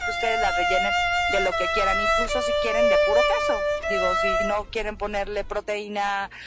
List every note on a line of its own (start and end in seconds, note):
0.00 1.51 F5
1.51 2.26 E5
2.28 3.80 D5
3.82 4.58 E5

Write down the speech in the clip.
que ustedes las rellenen de lo que quieran, incluso si quieren de puro queso. Digo, si no quieren ponerle proteína